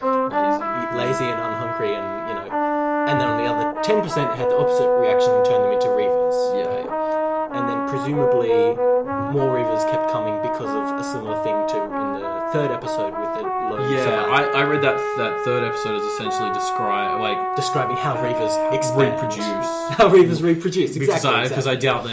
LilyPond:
\new Staff \with { instrumentName = "trombone" } { \time 4/4 \tempo 4 = 96 c'8 d'8 e'2. | d'2 dis'8 e'8 b4~ | b2. dis'4 | cis'4 b8 ais8 b8 cis'8 dis'4~ |
dis'4 cis'4 dis'4 cis'8 e'8~ | e'8 dis'8 e'8 fis'8 gis'2~ | gis'2 fis'2~ | fis'4 dis'2 e'4 | }